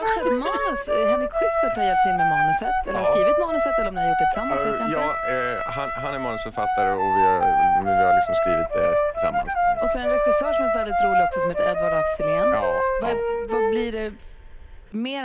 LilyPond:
\new Staff \with { instrumentName = "flute" } { \time 4/4 \tempo 4 = 138 a'8 b'8 cis''4 d''4 e''4 | fis''4 g''4 fis''8 cis''8 d''4 | e''4 fis''4 e''2~ | e''2. fis''4 |
a''4 g''4 f''4 e''4 | d''4 e''8 f''16 g''16 f''8 e''8 d''4 | e''4 f''4 c''8 d''8 dis''4 | d''4 c''4 ais'4 a'4 | }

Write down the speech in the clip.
också att manus, eh, Henrik Schyffert har hjälpt till med manuset. Eller har skrivit manuset eller om ni har gjort det tillsammans vet jag inte. Ja, eh, han, han är manusförfattare och vi har, vi har liksom skrivit det tillsammans. Kan man ju säga. Och så en regissör som är väldigt rolig också som heter Edvard af. Ja, vad, ja. vad blir det mer